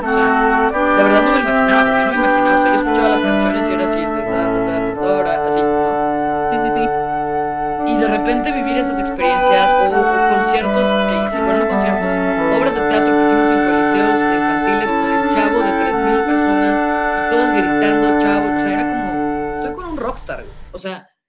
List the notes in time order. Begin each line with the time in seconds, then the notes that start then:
0.00 A3 C4 F#4 A4
0.69 B3 D4 G4 D5
1.42 C4 E5
2.10 B3 D4 G5
2.83 A3 B4 F#5
3.20 G3 E5
3.53 A3 A4
4.23 A2 C#4
4.94 D3 D4 F#5
7.76 D4
8.47 C#4
9.17 B3 B4 G5
9.89 A3 F#4 F#5
10.59 G3 B4 E5
11.31 A3 C#4 A4
11.67 G3 B3
11.99 F#3 C#4
12.36 E3
12.72 D3 D4 F#5
14.83 C#4 E4 A5
15.19 D4
15.53 E4
15.59 G5
15.87 A3 C#4 F#5
16.23 D4
17.64 D3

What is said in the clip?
O sea, de verdad no me lo imaginaba, porque yo no me imaginaba, o sea, yo escuchaba las canciones y era así, de da, da, da, da, así, ¿no? Sí, sí, sí. Y de repente vivir esas experiencias o, conciertos, que si, bueno, no conciertos, obras de teatro que hicimos en coliseos infantiles con el chavo de 3.000 personas y todos gritando, chavo, o sea, era como, estoy con un rockstar, o sea,